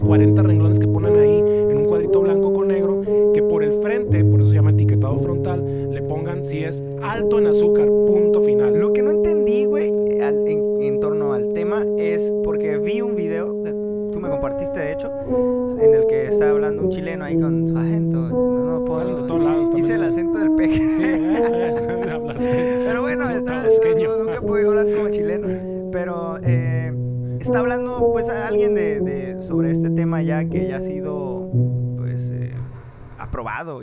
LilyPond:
\new Staff \with { instrumentName = "tuba" } { \time 4/4 \tempo 4 = 59 gis,4 gis4 g4 gis4 | gis,4 cis2 gis4~ | gis1~ | gis2 cis'4 b8 a8 |
gis8 fis8 e4 b4 e'4 | dis'4 ais4 b4~ b16 a8. | gis4 fis4 b,4 b8 ais8 | gis8 fis8 e4 fis4 b,4 | }